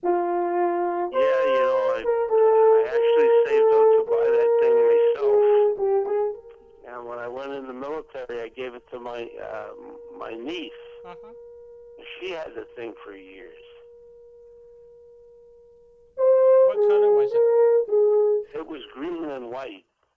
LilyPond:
\new Staff \with { instrumentName = "horn" } { \time 4/4 \tempo 4 = 104 f'2 c''4. ais'8 | a'4 ais'4 a'4 ais'4~ | ais'4 gis'4 g'8 gis'8 ais'4~ | ais'1~ |
ais'1~ | ais'1~ | ais'1 | c''4 gis'4 ais'4 gis'4 | }